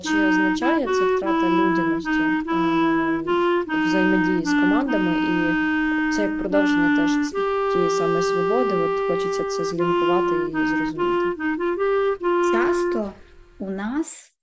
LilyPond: \new Staff \with { instrumentName = "clarinet" } { \time 4/4 \tempo 4 = 148 dis'4. e'8 fis'4 e'4~ | e'4 dis'4 e'2 | f'4 dis'2 d'4 | dis'1 |
d'2 g'2~ | g'1 | f'2 dis'4 f'4 | dis'8 f'8 g'4 f'2 | }